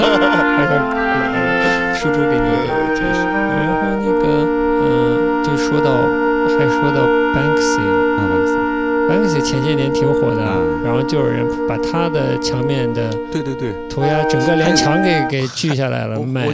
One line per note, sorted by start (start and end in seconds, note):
0.00 0.64 A#3
0.00 0.66 D4
0.00 0.95 F4
0.00 0.67 A#4
0.66 1.33 A3
0.66 2.00 C4
0.66 2.66 F5
0.95 1.29 G4
1.32 1.99 F3
1.32 1.99 A4
1.99 2.66 A#3
1.99 2.65 D4
1.99 15.32 A#4
2.65 2.99 D#3
2.65 3.99 D#4
2.65 3.97 G5
2.99 3.31 F3
3.31 3.65 G3
3.66 4.00 D#3
3.97 13.99 A#3
3.97 13.99 D4
3.97 13.97 F5
13.99 14.65 D#3
13.99 15.32 D#4
13.99 15.32 G5
14.67 15.32 D#4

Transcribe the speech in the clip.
好像就把输出给你一点。呃，真是。然后那个，嗯、就说到 还说到 Banksy 了。啊，Banksy，Banksy 前些年挺火的，嗯然后就有人把他的墙面的对对对，涂鸦整个连墙给给锯下来了我卖我。